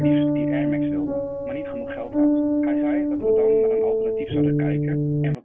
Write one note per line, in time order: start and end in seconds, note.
0.00 1.06 D4
1.06 2.12 C#4
2.12 3.19 D4
3.21 4.28 A3
4.31 5.35 D3